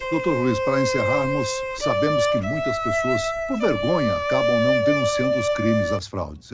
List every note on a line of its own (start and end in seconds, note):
0.00 1.79 C5
1.80 2.40 D5
2.43 3.60 E5
3.60 5.99 D5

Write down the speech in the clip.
Doutor Luiz, para encerrarmos, sabemos que muitas pessoas, por vergonha, acabam não denunciando os crimes, as fraudes.